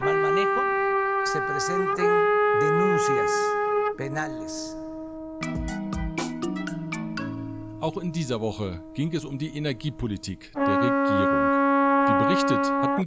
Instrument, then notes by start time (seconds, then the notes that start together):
trombone
0.00 G4
1.98 G#4
3.93 D#4
10.56 C#4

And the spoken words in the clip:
mal manejo, se presenten denuncias penales. Auch in dieser Woche ging es um die Energiepolitik der Regierung. Wie berichtet, hatten